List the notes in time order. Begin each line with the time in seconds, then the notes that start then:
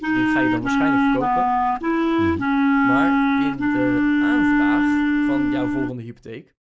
0.00 D#4
0.62 C#4
1.19 B3
1.80 E4
2.37 C#4
3.58 D4